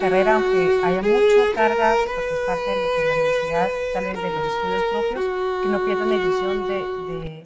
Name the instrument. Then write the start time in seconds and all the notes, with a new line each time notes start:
violin
0.00 F#4
1.02 G#4
1.56 A#4
2.06 B4
4.14 A#4
5.15 F#4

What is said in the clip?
carrera, aunque haya mucha carga, porque es parte de, la universidad, tal vez de los estudios propios, que no pierdan la ilusión de, de